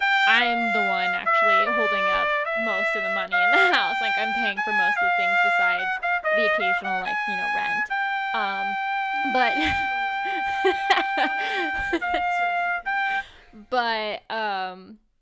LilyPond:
\new Staff \with { instrumentName = "trumpet" } { \time 4/4 \tempo 4 = 145 g''4 f''2 e''4 | d''2 e''2 | f''4 g''2 gis''4 | f''2 fis''8 f''8 dis''4 |
f''8 fis''8 gis''2 g''4~ | g''1~ | g''1~ | g''4 f''2 g''4 | }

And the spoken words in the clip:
I'm the one actually holding up most of the money in the house. Like I'm paying for most of the things besides the occasional like, you know, rent. Um the but But um